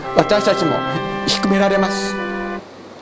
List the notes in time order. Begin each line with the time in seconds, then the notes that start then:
0.00 C3 G4 C5 E5
0.95 G3 D5
1.68 B4
2.13 F4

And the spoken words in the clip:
私たちも低められます。